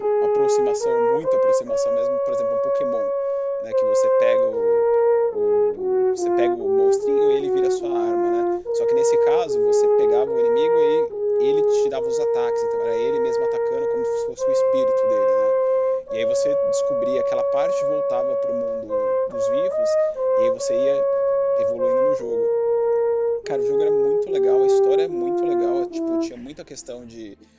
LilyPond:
\new Staff \with { instrumentName = "horn" } { \time 4/4 \tempo 4 = 73 gis'4 ais'8 c''8 cis''2~ | cis''8 c''4 ais'4 gis'8 fis'8 f'8 | g'8 gis'8 fis'8 f'4 ais'4 gis'8~ | gis'8 ais'4 gis'4 ais'4.~ |
ais'4. c''2 cis''8~ | cis''2. c''8 cis''8 | dis''8 c''8 cis''4. c''8 ais'4~ | ais'8 gis'4 g'4 f'4 e'8 | }